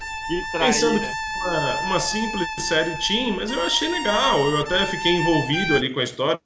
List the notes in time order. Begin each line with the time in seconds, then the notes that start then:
0.00 A5
3.47 A#5
4.65 A5
5.52 G5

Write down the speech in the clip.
Que pensando que uma, uma simples série teen, mas eu achei legal. Eu até fiquei envolvido ali com a história.